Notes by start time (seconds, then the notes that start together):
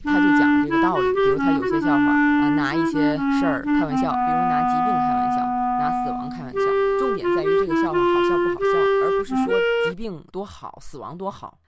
0.04 D4
0.68 E4
0.92 F#4
1.14 G4
1.36 C#4
1.59 F#4
1.69 E4
1.80 D4
2.70 E4
2.91 D4
3.14 C#4
3.63 D4
3.86 C4
4.07 B3
6.52 G4
7.21 F4
7.42 G4
7.66 E4
7.90 F4
8.58 G4
9.26 C4
9.47 A#4